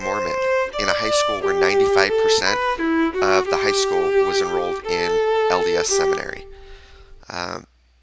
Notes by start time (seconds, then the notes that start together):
0.00 C5
0.72 D5
1.41 G4
2.08 A4
2.45 B4
2.78 E4
3.13 F#4
3.45 G4
4.83 A4
5.89 G4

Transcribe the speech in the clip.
Mormon in a high school where 95% of the high school was enrolled in LDS seminary. Um,